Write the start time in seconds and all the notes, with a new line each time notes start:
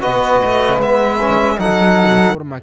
0.00 B3 F#4 B4 D#5
0.44 A3
0.78 G#3 B3 E5
1.20 C#4
1.58 F#3 D#4 A4 F#5